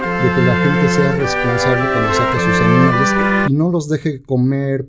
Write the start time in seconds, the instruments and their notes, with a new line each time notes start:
0.00 cello F3 A4, trumpet C5, oboe F5
1.20 cello B3 G4, trumpet D5, oboe G5
1.47 oboe F5
1.78 cello C4, oboe E5
2.03 cello A4, trumpet C5
2.21 cello A#4
2.33 cello F3 A4, oboe D5
2.91 cello G3 G4, trumpet B4
3.22 cello F4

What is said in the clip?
de que la gente sea responsable cuando saca sus animales y no los deje comer